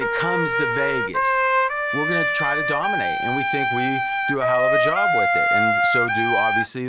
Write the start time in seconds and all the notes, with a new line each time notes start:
0.00 A#4
1.14 C5
1.69 D5
2.82 G5
4.40 D#5
4.95 F5
6.07 G5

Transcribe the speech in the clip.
it comes to Vegas, we're going to try to dominate. And we think we do a hell of a job with it. And so do obviously